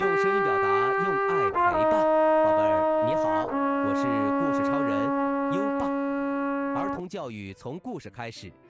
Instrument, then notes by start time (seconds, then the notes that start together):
trombone
0.00 G4
1.54 F4
1.72 D#4
3.49 C#4